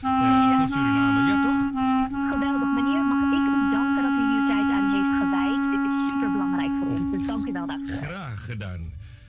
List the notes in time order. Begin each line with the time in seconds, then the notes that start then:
0.02 C4
0.68 C#4
1.73 C4
2.09 C#4